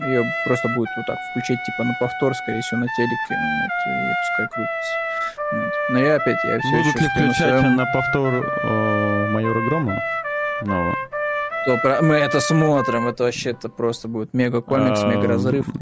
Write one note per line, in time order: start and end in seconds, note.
0.00 0.81 E5
0.84 2.86 F#5
2.86 3.27 A5
3.29 3.68 G5
3.68 4.50 F5
4.51 5.33 E5
5.37 6.17 D5
6.17 6.58 E5
6.58 6.96 A5
6.96 7.78 G5
7.78 8.19 F5
8.23 8.40 E5
8.40 9.43 D5
9.43 9.84 C5
9.87 10.23 E5
10.23 10.64 D5
10.67 11.08 C5
11.12 11.50 D5
11.50 11.91 E5
11.92 12.74 D5
12.75 13.16 C5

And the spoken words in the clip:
Ее просто будет вот так включать, типа, на повтор, скорее всего, на телеке. Вот, и пускай крутится. Вот. Но я опять, я все Будут ли включать на, своем... на повтор о, майора Грома? Нового? То про... Мы это смотрим, это вообще это просто будет мега комикс, мега разрыв.